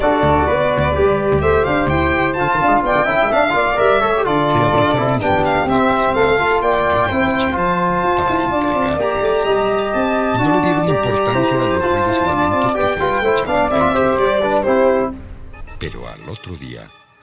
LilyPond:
<<
  \new Staff \with { instrumentName = "violin" } { \time 4/4 \tempo 4 = 127 d''2. e''8 f''8 | g''4 a''4 g''4 f''4 | e''4 d''2 g''8 f''8 | e''4 f''4 g''2 |
a''2. ais''4~ | ais''4 a''2 ais''4~ | ais''4 a''2 g''4~ | g''8 f''8 e''4 d''4 c''4 | }
  \new Staff \with { instrumentName = "flute" } { \time 4/4 a'4 b'2 c''4~ | c''4. f''8 d''8 e''4 d''8~ | d''8 cis''8 a'2 g'4~ | g'4 a'4 d''4 c''4~ |
c''2 d''2 | dis''2 d''2 | c''2 d''4. b'8 | c''8 d''4 c''4 b'8 g'4 | }
  \new Staff \with { instrumentName = "trombone" } { \time 4/4 fis'2 g'2~ | g'4 f'4. e'8 d'8 f'8 | ais'8 a'16 g'16 f'4. e'8 d'4 | c'4. f'4. e'4 |
f'2. g'4~ | g'2 fis'4 g'4~ | g'4 f'2 g'8 f'8 | e'8 d'8 e'16 f'16 g'4 d'8 e'4 | }
  \new Staff \with { instrumentName = "tuba" } { \time 4/4 d'4 b4 g4 a8 d'8 | e'4 f'8 d'8 b8 cis'8 d'8 ais8 | g8 a8 d4 d'8 c'8 b4 | c'4 a4 ais4 c'4 |
f4 f'8 e'8 d'8 c'8 ais8 a8 | g4 c'4 d'4 g4 | e'4 f'8 e'8 d'8 c'8 b8 g8 | a8 b8 c'4 g4 c'4 | }
>>